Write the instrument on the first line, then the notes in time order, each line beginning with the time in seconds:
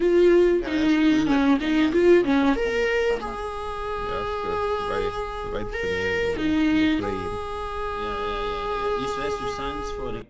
viola
0.00 F4
0.66 D#4
1.26 C#4
1.60 D#4
1.92 F4
2.24 C#4
2.55 A#4
3.19 G#4
5.73 A#4
6.36 D#4
7.01 G#4